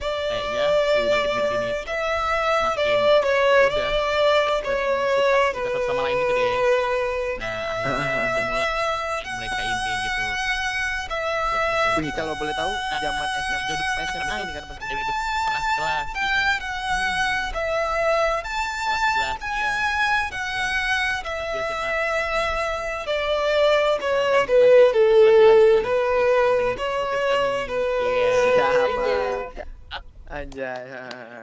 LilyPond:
\new Staff \with { instrumentName = "violin" } { \time 4/4 \tempo 4 = 65 d''2 e''4 d''8 cis''8 | d''4 cis''4 b'2 | e''2 fis''2 | e''4 fis''2. |
a''4. g''8 fis''4 e''4 | a''4 gis''4 fis''4 e''4~ | e''4 d''4 cis''8 b'8 a'4 | b'4 cis''4 b'2 | }